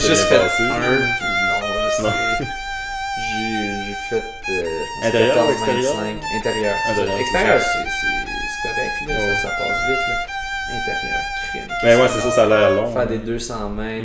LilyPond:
\new Staff \with { instrumentName = "violin" } { \time 4/4 \tempo 4 = 149 dis''4 f''4 g''4 f''4 | dis''4 f''4 g''2~ | g''2. gis''8 ais''8~ | ais''2.~ ais''8 a''8 |
ais''8 a''4 ais''4 f''4 g''8~ | g''8 gis''2 g''4 f''8~ | f''4. g''2~ g''8~ | g''4 f''4 dis''4 cis''4 | }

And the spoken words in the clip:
juste fait passé? un, puis non, Non. J'ai j'ai fait, euh, je pense, Intérieur ou 14, extérieur? 25. Intérieur. Intérieur, c'est Extérieur, c'est- correct, là, ça, ça passe vite. Là. Intérieur, crime. Ben qu'est-ce ouais, c'est ça, ça a l'air long. Faire hein. des 200 mètres,